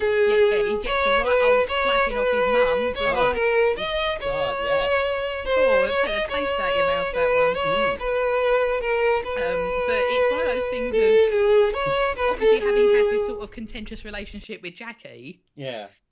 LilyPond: \new Staff \with { instrumentName = "violin" } { \time 4/4 \tempo 4 = 143 gis'2 cis''4 b'4 | cis''4 b'2 cis''8 b'8 | ais'4 dis''4 cis''2~ | cis''4 c''4 cis''8 dis''8 cis''4~ |
cis''4 b'4 cis''4 b'4~ | b'4 ais'4 b'2~ | b'2 a'4 gis'4 | cis''4 b'8 a'8 gis'2 | }